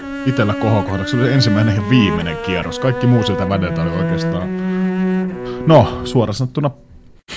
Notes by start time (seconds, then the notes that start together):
0.00 C#4
0.90 D4
1.76 G#3
2.21 A#3
2.63 B3
3.51 E3
4.42 F#3
5.31 B2